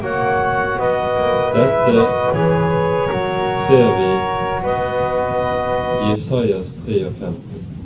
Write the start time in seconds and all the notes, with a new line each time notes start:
0.00 A#3 F#4 C#5 F#5
0.77 B3 B4 D#5
1.17 A#3
1.52 G#3 E4 E5
1.89 F#3 D#5
1.96 F#4
2.32 E3 G#4 C#5
3.06 F#3 F#4 A#4
4.62 B3 B4 D#5